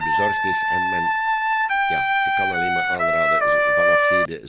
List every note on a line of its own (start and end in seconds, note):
0.00 1.69 A5
1.69 2.53 G5
2.53 2.96 F#5
2.98 3.40 E5
3.40 4.25 D5